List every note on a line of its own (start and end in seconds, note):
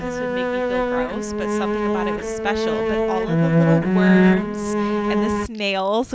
0.00 1.09 B3
1.10 2.19 G#3
2.20 3.27 A3
3.27 3.82 E3
3.84 4.37 F#3
4.37 5.46 G#3